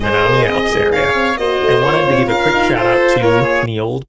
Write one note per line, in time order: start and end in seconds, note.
0.00 0.24 G#3
0.00 1.37 G#4
0.00 0.45 C5
0.00 0.91 D#5
0.24 0.47 A#3
0.45 0.69 C4
0.45 0.91 D#5
0.70 0.93 G#3
0.91 1.14 C#4
0.91 1.39 C#5
0.91 1.37 F5
1.14 1.36 C4
1.36 1.59 A#3
1.36 1.83 F#4
1.36 2.27 C5
1.36 1.82 D#5
1.61 1.82 A3
1.82 2.05 A#3
1.82 3.66 F4
1.82 2.28 C#5
2.06 2.29 C4
2.27 2.52 C#4
2.27 2.72 A#4
2.27 2.74 F5
2.53 2.74 D#4
2.73 3.20 F4
2.73 3.19 A4
2.73 3.22 C5
3.20 3.66 A#3
3.20 3.42 A#4
3.20 3.66 C#5
3.42 3.65 G#4